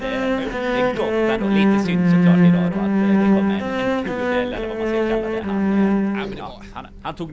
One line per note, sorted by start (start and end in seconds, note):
0.00 0.45 C4
0.51 0.94 B3
0.94 1.39 A3
1.39 1.83 G3
1.83 2.71 F3
2.71 3.59 G3
3.59 4.04 C4
4.07 4.51 B3
4.56 5.42 A3
5.42 6.31 G3